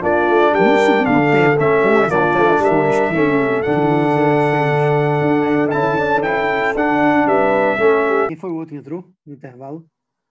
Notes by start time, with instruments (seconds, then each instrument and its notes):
0.00 tuba A#3, trombone D4, horn F4, trumpet D5
0.28 tuba A3
0.52 tuba G3, horn A#4, trumpet G5
1.05 tuba D3, horn A4, trumpet F5
1.59 tuba A3, trombone C#4, trumpet E5
1.83 horn G4
2.08 tuba A#3, trombone D4, horn F4, trumpet D5
2.37 tuba A3
2.59 tuba G3, horn A#4, trumpet E5
3.12 tuba A3, trombone C#4, horn A4
3.62 tuba D3, trombone D4, trumpet F#5
5.21 tuba D4
5.70 tuba C#4, trombone E4, trumpet A5
5.98 trombone D4
6.22 trombone E4, trumpet G5
6.75 tuba D4, trombone D4, trumpet F#5
7.26 tuba G3, horn B4, trumpet E5
7.78 tuba A3, trombone C#4, horn A4
8.07 horn G4